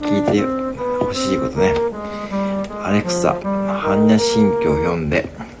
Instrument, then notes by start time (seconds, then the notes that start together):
bassoon
0.00 D4
0.36 C4
0.76 B3
1.12 C4
1.55 A#3
1.91 G#3
2.29 G3
2.68 G#3
3.02 F3
3.43 G3
3.81 D#3
4.16 A#3